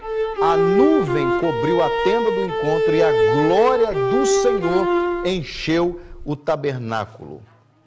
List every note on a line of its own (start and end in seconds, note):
0.00 0.36 A4
0.36 1.07 G4
1.07 1.43 F4
1.43 2.48 A#4
2.48 3.91 A4
3.93 4.60 G4
4.60 5.32 F4